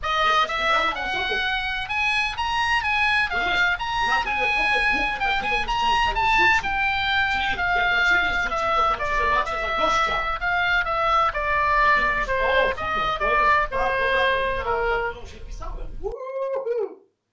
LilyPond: \new Staff \with { instrumentName = "oboe" } { \time 4/4 \tempo 4 = 127 dis''4 e''4 fis''2 | gis''4 ais''4 gis''4 f''4 | ais''4 gis''2 g''8 gis''8 | ais''4 a''4 g''2 |
f''2 e''4 d''4 | e''2 f''4 e''4 | d''2 c''4 dis''4 | d''4 c''2 ais'4 | }